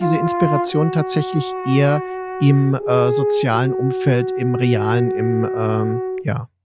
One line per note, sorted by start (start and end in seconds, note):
0.00 0.67 F4
0.67 2.77 F#4
2.78 3.48 G#4
3.51 6.26 F#4